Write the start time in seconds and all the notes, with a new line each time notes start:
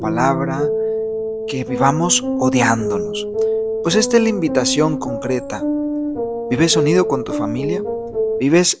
0.00 E3
0.55 A3
1.67 B3
2.21 C4
2.78 G#3
3.33 A3
3.90 B3
4.46 C4
5.04 C#4
5.59 D4
6.15 A#3
6.70 A3
7.29 D4
7.56 G#3
7.84 A#3
8.13 A3